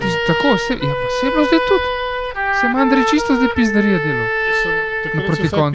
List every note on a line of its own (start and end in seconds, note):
0.00 0.76 A#4
0.79 2.35 B4
2.35 2.74 G4
2.76 3.15 A4
3.16 3.54 A#4
3.54 5.52 A4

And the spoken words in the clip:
tis, tako se, ja, pa se je bilo zdaj tudi. Se je Mandrič čisto zdaj pizdarija delo. Jaz sem No, takrat koncu.